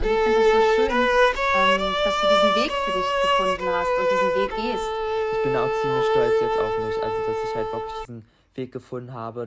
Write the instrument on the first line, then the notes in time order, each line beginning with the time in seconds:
violin
0.02 A4
0.88 B4
1.35 C#5
1.78 D5
2.69 C#5
3.59 B4
4.50 A4